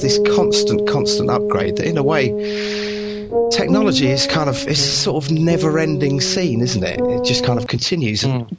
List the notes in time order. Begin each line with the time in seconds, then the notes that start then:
0.00 G#3
3.31 A#3
3.68 C4
4.02 C#4
4.75 C#3
5.48 F#3
6.96 B3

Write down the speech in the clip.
This constant, constant upgrade that, in a way, technology is kind of it's sort of never ending scene isn't it it just kind of continues and Mm.